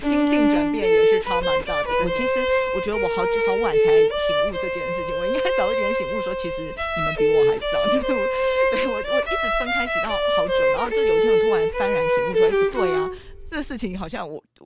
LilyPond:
\new Staff \with { instrumentName = "violin" } { \time 4/4 \tempo 4 = 146 d'2 a'4 b'8 c''8 | d''8 b'8 c''2 ais'4~ | ais'4 a'4 d''4 c''4~ | c''1~ |
c''8 e''4 a'4 d''4 c''8~ | c''2 d''8 e''4 f''8 | e''8 d''4 c''8. ais'16 a'4.~ | a'8 b'4. a'8 g'8 fis'4 | }